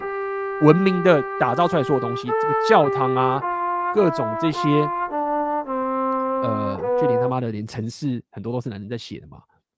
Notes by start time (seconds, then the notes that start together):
0.00 G4
2.27 A4
2.83 G4
3.41 F4
3.96 E4
4.53 F4
5.10 D4
5.65 C4
6.79 B3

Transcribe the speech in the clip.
文明的打造出来所有东西，这个教堂啊，各种这些，呃，就连他妈的连城市很多都是男人在写的嘛。